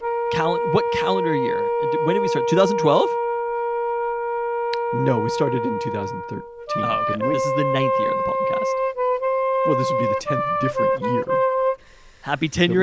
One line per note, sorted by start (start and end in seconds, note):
0.00 6.67 A#4
6.67 7.18 D5
7.18 8.94 C5
8.94 9.19 B4
9.19 10.22 C5
10.24 10.73 D5
10.73 10.99 C5
11.00 11.25 B4
11.26 11.77 C5